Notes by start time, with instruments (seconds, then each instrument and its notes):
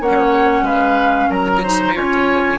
0.00 bassoon A#3, clarinet C#4, oboe C#5, flute F#5
0.61 bassoon G#3, oboe B4, flute F5
1.30 bassoon F#3, oboe A#4, flute A#5
1.63 clarinet D#4, oboe C5
1.93 bassoon C#4, clarinet F4, oboe C#5, flute G#5